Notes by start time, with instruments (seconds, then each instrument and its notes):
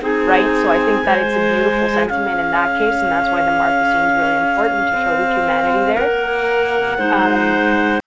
0.00 cello C4, clarinet D#4 G#4 G#5
1.03 cello G#3, clarinet G#4 C5
2.06 cello C#4, clarinet C#5 F5
4.92 cello C4
5.93 cello A#3, clarinet A#4 F#5
6.98 cello G#3, clarinet D#4 C5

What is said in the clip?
right? So I think that it's a beautiful sentiment in that case, and that's why the Martha scene is really important to show the humanity there. Mm-hmm. Um,